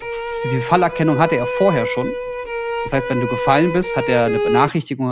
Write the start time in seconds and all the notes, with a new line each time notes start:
0.00 A#4
0.89 B4
2.45 A#4
2.90 B4
3.82 A#4
4.25 G#4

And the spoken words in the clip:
die, diese Fallerkennung hatte er vorher schon. Das heißt, wenn du gefallen bist, hat er eine Benachrichtigung